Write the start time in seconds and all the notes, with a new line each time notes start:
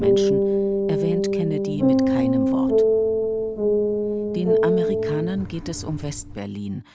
0.00 G3
1.80 C4
2.68 A3
3.57 G#3
4.45 A3